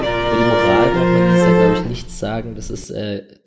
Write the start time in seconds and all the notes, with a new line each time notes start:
0.00 A#2 F4 A#4 D5
0.92 F3 C5
1.38 A4
1.59 D#4